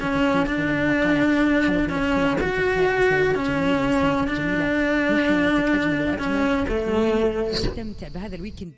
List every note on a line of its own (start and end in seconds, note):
0.00 0.46 C#4
0.46 1.89 D4
1.89 2.36 C#4
2.40 3.34 F#4
3.34 4.27 C#4
4.27 6.18 D4
6.18 6.66 C#4
6.68 7.63 A3